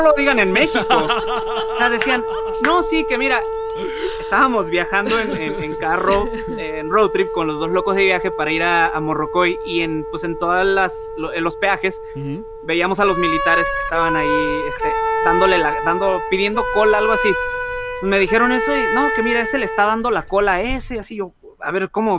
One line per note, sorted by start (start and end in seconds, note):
0.00 13.04 A4
13.04 13.91 C#5
13.93 14.79 B4
14.79 16.53 A4
16.53 18.26 B4
18.26 20.00 A4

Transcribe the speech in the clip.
lo digan en México. O sea, decían, no, sí, que mira, estábamos viajando en, en- en carro, en road trip con los dos locos de viaje para ir a, a Morrocoy y en, pues en todas las, lo- en los peajes veíamos a los militares que estaban ahí, este, dándole la, dando, pidiendo cola, algo así. Entonces me dijeron eso y, no, que mira, ese le está dando la cola a ese, así yo, a ver, ¿cómo?